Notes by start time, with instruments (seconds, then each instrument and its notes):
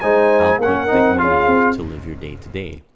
0.00 tuba G#3, trombone D#4, horn C5, trumpet G#5
0.58 tuba A#3, trombone C#4, horn A#4, trumpet F#5
0.87 tuba C4, trombone D#4
1.17 tuba C#4, trombone F4, horn G#4, trumpet F5
1.46 tuba C4